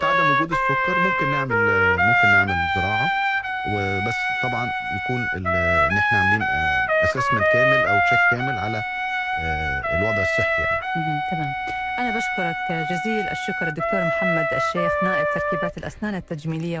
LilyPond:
\new Staff \with { instrumentName = "trumpet" } { \time 4/4 \tempo 4 = 122 cis''4 c''2 ais'4 | f''4 g''2 fis''4~ | fis''2. e''4 | gis''4 fis''4 dis''8 cis''8 dis''4 |
f''4 fis''2. | e''2 fis''2~ | fis''1 | e''2 d''2 | }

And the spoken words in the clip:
عدم وجود السكر ممكن نعمل آه، ممكن نعمل زراعة وبس طبعا يكون إن إحنا عاملين assessment كامل أو check كامل على آه، الوضع الصحي يعني. تمام. أنا بشكرك جزيل الشكر الدكتور محمد الشيخ نائب تركيبات الأسنان التجميلية